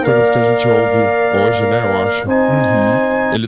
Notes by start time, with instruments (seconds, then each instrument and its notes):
0.00 tuba A#3, trombone A#4, horn D5, trumpet F5
2.25 tuba C4, trombone D#4, horn C5, trumpet G#5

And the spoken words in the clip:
coisas que a gente ouve hoje, né? Eu acho. Ele